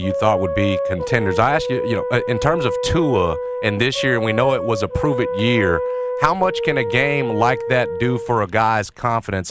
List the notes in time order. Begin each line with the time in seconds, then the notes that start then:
0.00 C#5
0.98 B4
1.08 A#4
1.47 B4
3.92 C#5
4.89 B4
6.39 A#4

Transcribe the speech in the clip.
you thought would be contenders. I ask you, you know, uh, in terms of Tua and this year, and we know it was a prove it year how much can a game like that do for a guy's confidence?